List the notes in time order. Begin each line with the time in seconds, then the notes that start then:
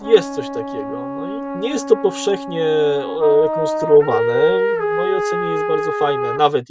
0.00 C#4
3.20 D#4
4.00 A#4
4.79 G#4